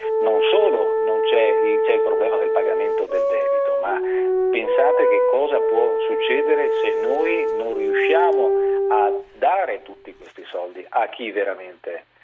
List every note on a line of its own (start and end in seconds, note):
0.00 3.08 A4
3.08 3.85 C#5
3.86 4.62 F#4
4.62 5.38 B4
5.38 7.69 A4
7.70 9.24 G4